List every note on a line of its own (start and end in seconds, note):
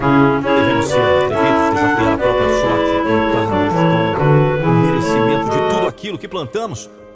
0.00 0.41 C#3
0.00 0.43 C#4
0.00 0.42 E4
0.00 0.42 G#4
0.41 0.85 C#4
0.41 0.86 E4
0.41 0.65 G#4
0.41 0.88 C#5
0.67 0.88 A#4
0.88 1.33 B3
0.88 1.33 F#4
0.88 1.32 B4
0.88 1.29 D5
1.29 1.73 C#4
1.29 1.76 E4
1.29 2.18 A4
1.29 1.73 E5
1.73 1.95 D4
1.73 2.05 F#5
1.95 2.17 C#4
1.95 2.17 E4
2.05 2.16 E5
2.17 2.39 B3
2.17 2.61 F#4
2.17 3.06 B4
2.17 3.04 D5
2.39 2.60 A3
2.60 3.04 G#3
2.60 3.48 E4
3.04 3.27 A3
3.04 4.59 A4
3.04 3.48 C#5
3.27 3.49 G#3
3.49 3.71 F#3
3.49 3.71 D4
3.49 3.71 D5
3.71 4.15 E3
3.71 4.15 E4
3.71 4.18 C#5
4.15 4.60 D3
4.15 4.59 F#4
4.15 5.02 B4
4.59 5.03 E3
4.59 5.46 E4
4.59 5.03 G#4
5.02 5.47 A3
5.02 5.89 A4
5.02 5.45 C#5
5.46 5.69 G#3
5.46 5.89 F#4
5.46 5.89 D#5
5.70 5.89 F#3